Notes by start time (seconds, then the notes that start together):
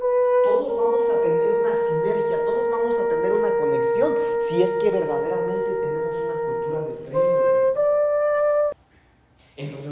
0.00 B4
0.67 A#4
7.12 C5
7.76 D5